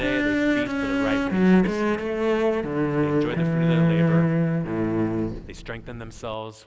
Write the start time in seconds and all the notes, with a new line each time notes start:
0.00 D4
0.66 C#4
1.30 F#3
1.66 G#3
1.98 A3
2.63 D3
3.35 E3
4.65 A2